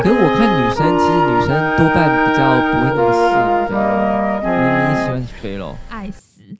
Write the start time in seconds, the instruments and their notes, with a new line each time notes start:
0.00 bassoon C4, clarinet G#4, oboe D#5, flute G#5
0.74 bassoon D4, clarinet F4, oboe A#4, flute A#5
1.48 clarinet D#4, bassoon D#4, flute G5
2.94 bassoon A#3, clarinet F4, flute F5
3.30 bassoon G#3
3.70 bassoon G3, clarinet A#3, flute D#5
4.40 bassoon F3, clarinet C4, oboe G#4